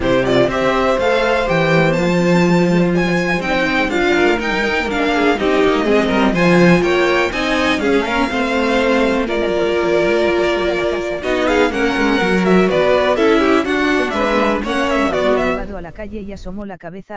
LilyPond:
<<
  \new Staff \with { instrumentName = "violin" } { \time 4/4 \tempo 4 = 123 c''8 d''8 e''4 f''4 g''4 | a''2 gis''4 g''4 | f''4 g''4 f''4 dis''4~ | dis''4 gis''4 g''4 gis''4 |
f''2. d''4~ | d''2. dis''8 f''8 | fis''4. e''8 d''4 e''4 | fis''4 e''4 fis''8 e''8 d''8 e''8 | }
  \new Staff \with { instrumentName = "violin" } { \time 4/4 g'4 c''2.~ | c''1~ | c''8 ais'2 gis'8 g'4 | gis'8 ais'8 c''4 cis''4 dis''4 |
gis'8 ais'8 c''2 ais'4~ | ais'2. fis'8 gis'8 | ais'2 b'4 a'8 g'8 | fis'4 b'4 cis''4 fis'4 | }
  \new Staff \with { instrumentName = "viola" } { \time 4/4 e'8 f'8 g'4 a'4 g'4 | f'2. dis'4 | f'4 dis'4 d'4 dis'4 | c'4 f'2 dis'4 |
cis'4 c'2 f'4~ | f'2. dis'4 | cis'4 fis'2 e'4 | d'2 cis'4 b4 | }
  \new Staff \with { instrumentName = "cello" } { \time 4/4 c4 c'4 a4 e4 | f2. c'4 | d'4 dis'4 ais4 c'8 ais8 | gis8 g8 f4 ais4 c'4 |
cis'4 a2 ais4~ | ais2. b4 | ais8 gis8 fis4 b4 cis'4 | d'4 gis4 ais4 b4 | }
>>